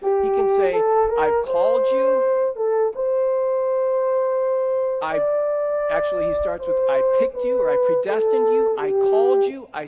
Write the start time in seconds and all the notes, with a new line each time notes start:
0.02 G4
0.72 A4
1.08 A#4
1.46 C5
2.56 A4
2.95 C5
5.10 D5
6.59 C5
7.33 B4
8.06 A4
8.78 G4